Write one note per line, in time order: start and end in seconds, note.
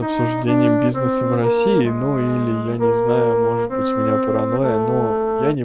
0.00 0.46 D#4
0.46 0.92 D4
0.93 1.39 C4
1.41 1.83 A#3
1.83 2.76 G#3
2.79 3.68 A#3
3.68 4.61 C4
4.62 5.54 A3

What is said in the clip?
обсуждением бизнеса в России. Ну или, я не знаю, может быть, у меня паранойя. Но я не